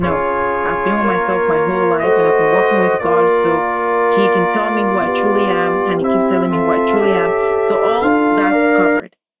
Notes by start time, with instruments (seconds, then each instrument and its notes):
0.01 tuba C#4, trombone F4, horn G#4, trumpet C#5
1.02 tuba A#3, horn A#4
1.99 tuba A3, trombone F#4, horn C5, trumpet D#5
2.98 tuba A#3, trombone F4, horn A#4, trumpet D5
5.00 tuba B3, horn G4
6.00 tuba C4, trombone E4, trumpet E5
6.50 trombone F4, horn A4
7.00 tuba C#4, trombone G4
8.01 tuba D4, trombone F4, trumpet F5
8.49 trombone A#4, horn D5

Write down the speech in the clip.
No, I've been with myself my whole life and I've been walking with God. So he can tell me who I truly am, and he keeps telling me who I truly am. So all that's covered.